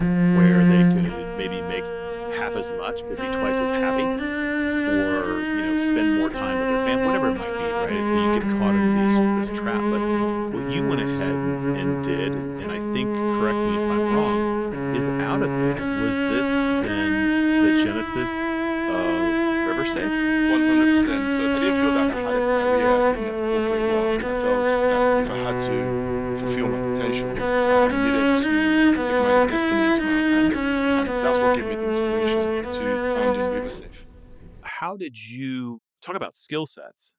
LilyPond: \new Staff \with { instrumentName = "cello" } { \time 4/4 \tempo 4 = 57 f4 ais2 c'4 | d'4 dis'4 c'4 ais8 gis8 | g4 gis4 cis2 | gis2 cis4 cis'4 |
dis'4 e'2 dis'4 | cis'4 b4 a4 b4 | b,2 b8 cis'8 dis'8 b8 | e'8 dis'8 cis'8 b8 a4 b4 | }